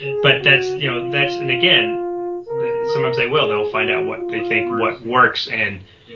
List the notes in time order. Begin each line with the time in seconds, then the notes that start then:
0.00 G#4
0.39 F#4
0.82 F4
2.46 A#4
3.31 G#4
3.72 F#4
4.16 F4